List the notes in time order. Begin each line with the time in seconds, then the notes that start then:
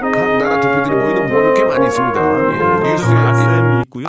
0.00 C4 D#4 G#4 D#5
0.43 C#4 F5
0.86 G3 A#4 D#5
1.29 A3 C4 C5
1.72 A#3 C#4 C#5
1.93 F4 A#4
2.14 D#3 F#4 C5
2.35 C4
2.57 F3 F4 A4
2.81 D#4
3.01 A#2 C#4 F4 A#4